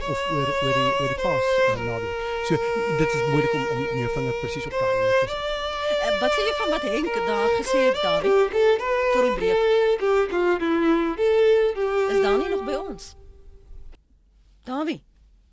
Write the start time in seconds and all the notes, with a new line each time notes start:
0.00 C#5
1.17 C5
1.75 A#4
4.71 C5
5.27 D5
7.04 A#4
7.65 C5
7.94 D5
8.21 G4
8.52 A4
8.79 B4
9.40 A4
9.99 G4
10.31 F4
10.60 E4
11.17 A4
11.75 G4